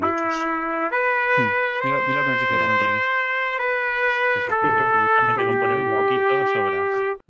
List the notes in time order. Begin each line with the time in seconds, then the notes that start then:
0.02 E4
0.91 B4
1.80 C5
3.59 B4
4.50 A4
5.37 G4